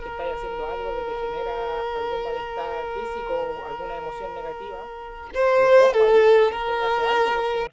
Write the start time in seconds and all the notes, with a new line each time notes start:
0.00 A#4
5.34 C5
5.93 A4
6.51 A#4